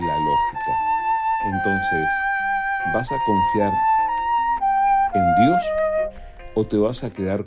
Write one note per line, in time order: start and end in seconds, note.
0.00 0.51 A#5
0.54 1.51 A5
1.51 3.04 G5
3.07 3.58 A#5
3.58 4.07 A5
4.07 4.58 A#5
4.60 5.11 G5
5.11 5.61 F5
5.61 6.12 D#5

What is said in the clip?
la lógica. Entonces, ¿vas a confiar en Dios o te vas a quedar